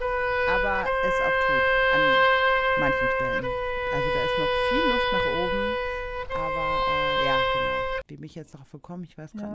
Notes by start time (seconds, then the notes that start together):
0.00 B4
0.85 C5
3.42 B4
6.29 C5